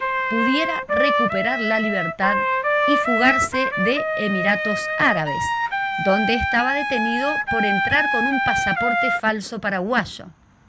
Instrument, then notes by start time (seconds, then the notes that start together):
trumpet
0.00 C5
0.89 D5
1.29 E5
2.21 C5
2.63 D5
3.04 E5
3.52 C5
3.71 D5
3.95 D#5
5.25 A#5
5.70 G5
6.57 G#5
7.46 G5
7.90 G#5
8.32 G5
8.76 F5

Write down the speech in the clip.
pudiera recuperar la libertad y fugarse de Emiratos Árabes, donde estaba detenido por entrar con un pasaporte falso paraguayo.